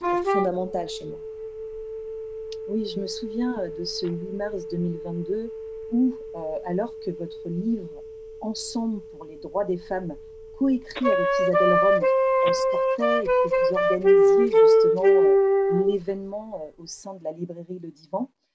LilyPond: \new Staff \with { instrumentName = "saxophone" } { \time 4/4 \tempo 4 = 120 f'8 g'8 a'2.~ | a'1~ | a'1~ | a'1~ |
a'1~ | a'2 cis''4 d''4 | c''2 d''8 b'8 c''8 d''8 | g'4 a'4 g'2 | }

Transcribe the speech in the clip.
fondamental chez moi. Oui, je me souviens de ce 8 mars 2022 où, alors que votre livre Ensemble pour les droits des femmes, coécrit avec Isabelle Rome, sortait et que vous organisiez justement euh, l'événement euh, au sein de la librairie Le Divan,